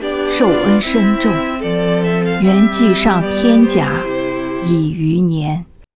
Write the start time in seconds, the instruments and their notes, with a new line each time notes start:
0.00 cello B3, viola D4, violin G4 D5
0.42 violin F4
0.82 viola C4, cello C4, violin E4 E5
1.59 cello F3, violin A4 D5
2.03 violin E5
2.25 violin F5
2.41 cello G3, violin G4 E5
3.21 viola B3, violin D5
3.62 violin C5
4.01 cello C3, viola E4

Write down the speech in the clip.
受恩深重。”原记上天甲已余年，